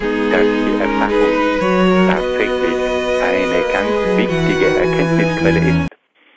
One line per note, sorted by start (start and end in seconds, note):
0.00 1.59 G#3
0.00 0.82 B3
0.00 1.07 D#4
0.00 0.79 G#4
0.82 1.07 C#4
0.82 1.08 A#4
1.07 1.60 D#4
1.07 1.32 G#4
1.07 1.60 B4
1.32 1.86 B4
1.60 2.14 F#3
1.60 3.75 F#4
1.60 2.13 C#5
1.90 2.16 A#4
2.14 3.48 B3
2.14 5.64 B4
2.14 4.28 D#5
3.49 3.75 A#3
3.76 4.03 G#3
3.76 4.27 G#4
4.04 4.29 F#3
4.27 4.54 E3
4.27 5.08 F#4
4.27 4.81 F#5
4.54 4.81 D#3
4.82 5.37 E3
4.82 5.88 G#5
5.10 5.23 E4
5.25 5.37 D#4
5.37 5.88 E2
5.37 5.61 E4
5.61 5.87 C#4
5.61 5.88 A#4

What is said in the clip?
dass die Erfahrung tatsächlich eine ganz wichtige Erkenntnisquelle ist.